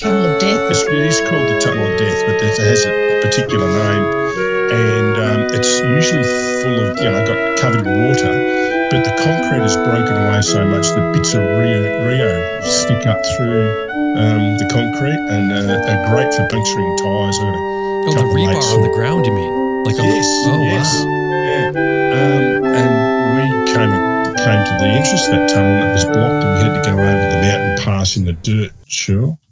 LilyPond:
<<
  \new Staff \with { instrumentName = "trumpet" } { \time 4/4 \tempo 4 = 69 fis''4 cis''4 dis''2 | cis''2 dis''2 | e''4 fis''4 g''4 fis''4 | e''1 |
fis''2 g''4 ais''4~ | ais''2. a''4~ | a''4 g''4 a''2 | g''2 fis''4 g''4 | }
  \new Staff \with { instrumentName = "clarinet" } { \time 4/4 a'4 cis''2 c''4 | gis'4 ais'4 b'2 | ais'4 b'2 a'4 | gis'4 b'4 cis''8 d''8 e''8 cis''8 |
d''1~ | d''1~ | d''8 c''8 b'4 e''4 a'4 | d''8 c''8 b'4 a'4 b'4 | }
  \new Staff \with { instrumentName = "horn" } { \time 4/4 cis'4 e'4 a'4 gis'4 | e'4 fis'2. | e'4 fis'4 e'4. dis'8 | e'2 a'2~ |
a'2 d'4 g'4~ | g'1 | fis'4 g'2 fis'8 e'8 | d'1 | }
  \new Staff \with { instrumentName = "tuba" } { \time 4/4 a4. gis8 fis4 gis4 | cis4 fis4 b2 | cis'4 dis'4 e'8. b4~ b16 | e4 gis4 a8 b8 cis'8 a8 |
d'2 ais8 a8 g4~ | g4. a8 b8 c'8 d'4 | d4 e'8 d'8 c'2 | b8 c'8 d'4 d4 g4 | }
>>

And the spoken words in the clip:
tunnel of death. It's, it is called the Tunnel of Death, but it has a particular name, and um, it's usually full of you know got covered in water, but the concrete is broken away so much that bits of reo, reo stick up through um, the concrete and uh, are great for puncturing tyres. I've got a Oh, the rebar on who- the ground, you mean? Like on Yes, The, oh, yes. wow. yeah. Um, and we came came to the entrance of that tunnel and it was blocked, and we had to go over the mountain pass in the dirt. Sure,